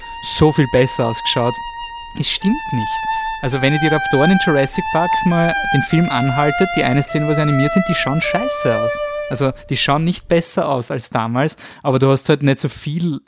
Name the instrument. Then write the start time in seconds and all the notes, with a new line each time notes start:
violin
0.00 A#5
2.40 A5
3.50 G5
4.72 A5
5.30 G5
5.89 F5
7.07 E5
8.22 D5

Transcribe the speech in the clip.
so viel besser ausgeschaut. Es stimmt nicht. Also wenn ihr die Raptoren in Jurassic Parks mal den Film anhaltet, die eine Szene, wo sie animiert sind, die schauen scheiße aus. Also die schauen nicht besser aus als damals, aber du hast halt nicht so viel